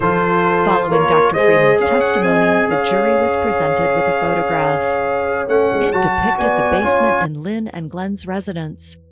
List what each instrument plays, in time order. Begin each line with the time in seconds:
0.00 tuba F3, trombone F4, horn A4, trumpet C5
0.88 tuba A#3, horn A#4, trumpet C#5
1.33 tuba G#3, trombone G#4, horn C5, trumpet D#5
1.79 tuba C#4, horn C#5, trumpet F5
2.00 trumpet F#5
2.22 tuba C4, horn D#5, trumpet G#5
2.67 tuba C#4, horn C#5, trumpet F5
5.47 tuba A3, trombone C#4, trumpet F#5
5.72 tuba G#3
5.92 tuba F#3, trombone F#4, trumpet A5
6.38 tuba B3, horn D5, trumpet G#5
6.82 tuba C#4, trombone F4, horn C#5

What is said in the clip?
Following Dr. Freeman's testimony, the jury was presented with a photograph. It depicted the basement in Lynn and Glenn's residence,